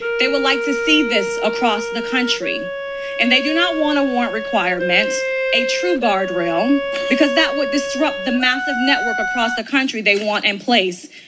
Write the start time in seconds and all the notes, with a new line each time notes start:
0.01 A#4
2.40 C#5
4.78 C5
6.00 C#5
8.39 F#5